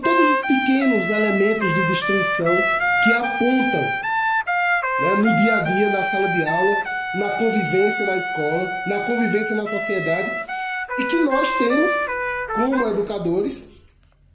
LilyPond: \new Staff \with { instrumentName = "trumpet" } { \time 4/4 \tempo 4 = 149 c''4 g''4 e''2 | c''4 d''4 e''4 f''4 | g''2 a''4 f''4 | c''4 f''4 g''2 |
a''4 fis''2.~ | fis''1 | e''2 fis''4 b'4 | c''4 d''4 b'4 a'8 b'16 c''16 | }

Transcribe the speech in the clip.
todos os pequenos elementos de destruição que apontam né, no dia a dia, na sala de aula, na convivência na escola, na convivência na sociedade, e que nós temos, como educadores,